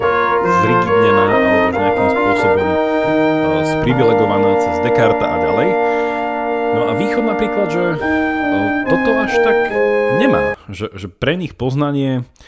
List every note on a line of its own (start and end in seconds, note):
0.00 0.42 A#3
0.00 1.29 F4
0.00 0.63 A#4
0.00 0.42 C#5
0.42 0.85 F3
0.42 0.86 C5
0.66 0.85 A4
0.85 1.29 A#3
0.85 1.50 A#4
0.85 1.28 C#5
1.28 1.73 C4
1.28 1.73 D#4
1.28 1.71 D#5
1.50 1.71 A4
1.72 1.94 A#3
1.72 1.96 D4
1.72 8.82 A#4
1.72 2.56 F5
1.95 2.15 C4
1.95 2.15 D#4
2.15 2.36 D4
2.15 2.37 F4
2.37 2.59 A#3
2.37 2.58 D4
2.56 3.88 D#4
2.56 3.03 D#4
2.56 3.86 G5
3.04 3.87 D#3
3.87 7.97 A#3
3.87 7.98 D4
3.87 7.99 F5
7.98 10.54 D#4
7.98 8.41 D#4
7.98 8.85 G5
8.41 8.84 D4
8.82 9.29 C4
8.82 9.26 C5
8.82 9.27 G#5
9.27 9.68 A#3
9.27 9.71 A#4
9.27 9.70 G5
9.68 10.54 G#3
9.68 10.54 C5
9.68 10.54 G#5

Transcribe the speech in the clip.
zrigidnená alebo že nejakým spôsobom uh, sprivilegovaná cez Descartes a ďalej. No a východ napríklad, že uh, toto až tak nemá, že, že pre nich poznanie